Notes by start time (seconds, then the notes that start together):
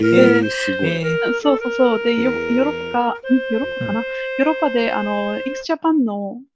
0.01 A#4
0.42 C5
1.01 A#4
1.42 A4
1.59 A#4
3.23 C5